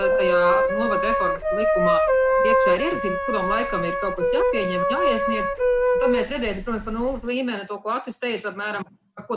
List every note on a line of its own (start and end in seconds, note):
0.00 0.67 C5
0.67 1.37 C#5
1.41 2.07 D#5
2.07 2.77 C5
2.77 4.16 C#5
4.18 4.52 B4
4.52 5.56 C#5
5.58 6.27 B4